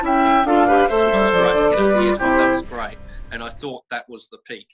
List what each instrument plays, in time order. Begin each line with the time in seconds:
0.00 bassoon C#4, clarinet E4, oboe E5, flute G5
0.44 bassoon D4, clarinet F4, oboe A4, flute F5
0.67 clarinet G4, oboe B4
0.88 bassoon A3, clarinet A4, oboe C5, flute E5
1.12 bassoon G3
1.32 bassoon F3, flute D5
1.53 bassoon D3
1.71 bassoon G3, clarinet G4, oboe B4
1.94 clarinet F4
2.18 bassoon C3, clarinet E4, oboe G4, flute C5